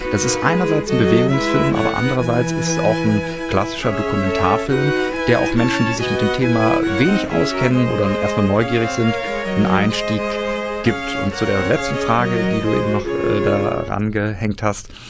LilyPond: <<
  \new Staff \with { instrumentName = "violin" } { \time 4/4 \tempo 4 = 138 b'2 dis''4 e''4 | fis''4 gis''2.~ | gis''8. e''2 fis''4 gis''16~ | gis''8. a''4 gis''8 fis''8 gis''4 fis''16~ |
fis''8. e''4 dis''2 f''16~ | f''4.~ f''16 dis''2~ dis''16~ | dis''4 f''4 fis''4 f''8 dis''8~ | dis''2 cis''2 | }
  \new Staff \with { instrumentName = "violin" } { \time 4/4 fis'4 gis'4 a'4 b'4 | cis''8 b'2.~ b'8~ | b'8. cis''2 b'4~ b'16~ | b'8. cis''4 dis''4 b'4 cis''16~ |
cis''16 dis''8 gis'8 ais'8 c''2 cis''16~ | cis''2~ cis''8. c''4~ c''16~ | c''4 cis''2.~ | cis''4 c''4 gis'2 | }
  \new Staff \with { instrumentName = "viola" } { \time 4/4 dis'4. e'8 fis'4 e'4~ | e'8 dis'8 e'2.~ | e'8. gis'4 a'4 fis'4 e'16~ | e'4.~ e'16 fis'4 e'4~ e'16~ |
e'16 dis'8 e'8 fis'8 gis'2~ gis'16~ | gis'8. ais'2 gis'4~ gis'16~ | gis'2 ais'4 gis'4 | ais'4 gis'8 fis'8 f'2 | }
  \new Staff \with { instrumentName = "cello" } { \time 4/4 b8 ais8 gis4 fis4 gis4 | a8 b8 e2~ e8. e'16~ | e'8. cis'2 dis'4 e'16~ | e'16 dis'8 cis'4 b4 e'4 ais16~ |
ais16 c'8 cis'4 gis2 cis'16~ | cis'16 c'8 ais8 gis8 fis4 gis4~ gis16~ | gis4 cis'4 ais8 c'8 cis'4 | fis4 gis4 cis2 | }
>>